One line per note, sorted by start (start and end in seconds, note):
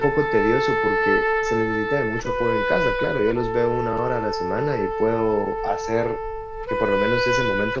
0.00 2.22 A4
2.24 3.34 B4
3.34 6.67 A4
6.67 7.78 B4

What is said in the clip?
poco tedioso porque se necesita de mucho apoyo en casa. Claro, yo los veo una hora a la semana y puedo hacer que por lo menos ese momento